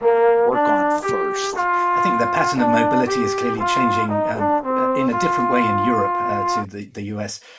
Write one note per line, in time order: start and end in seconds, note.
0.01 0.52 A#3
0.52 1.02 D4
1.02 1.53 G4
1.55 2.57 F4
2.57 3.06 D4
3.06 3.58 G4
3.59 4.09 F4
4.09 4.34 D#4
4.38 4.63 D4
4.63 5.11 C4
5.11 6.65 F4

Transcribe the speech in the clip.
work on first. I think the pattern of mobility is clearly changing um, in a different way in Europe uh, to the the US,